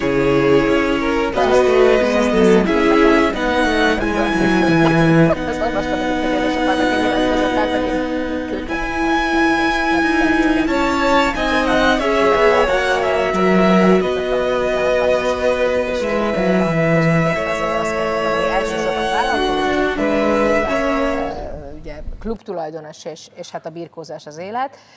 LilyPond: <<
  \new Staff \with { instrumentName = "violin" } { \time 4/4 \tempo 4 = 90 cis''2 dis''2 | e''4 fis''4 gis''2 | fis''1~ | fis''4 gis''2. |
a''4 gis''8 fis''8 e''4 fis''8 e''8~ | e''4 dis''2. | e''1 | fis''2 e''2 | }
  \new Staff \with { instrumentName = "violin" } { \time 4/4 gis'4. ais'8 b'4. a'8 | gis'4 b'2.~ | b'1~ | b'1 |
cis''4 dis''4 cis''2 | ais'4 b'2.~ | b'2 cis''2~ | cis''4 fis'4 b'4 cis''4 | }
  \new Staff \with { instrumentName = "viola" } { \time 4/4 e'2 fis'4 b4 | e'4 dis'4 e'2 | dis'1~ | dis'4 e'2.~ |
e'4 dis'4 gis'4 fis'4~ | fis'1 | e'1~ | e'4 d'2 cis'4 | }
  \new Staff \with { instrumentName = "cello" } { \time 4/4 cis4 cis'4 b8 a8 gis8 fis8 | cis'4 b8 a8 gis8 fis8 e4 | b1~ | b4 e'2 dis'4 |
cis'4 c'4 cis'8 b8 ais4 | fis4 b2. | gis8 fis8 e4 a2~ | a4. d'8 gis4 ais4 | }
>>